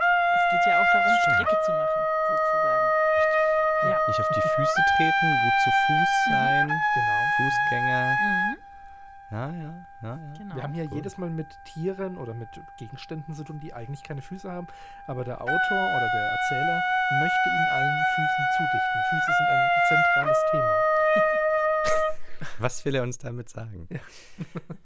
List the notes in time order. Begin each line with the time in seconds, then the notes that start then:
0.00 F5
1.45 D#5
4.75 G5
6.68 G#5
8.56 G5
15.46 F#5
19.27 F5
20.24 D#5